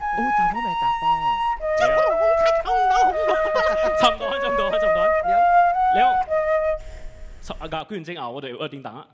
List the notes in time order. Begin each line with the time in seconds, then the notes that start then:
0.00 G#5
0.54 A#5
1.59 D#5
2.09 E5
2.64 F#5
3.11 D#5
4.19 C#5
4.70 D#5
5.22 F5
5.72 F#5
6.27 D#5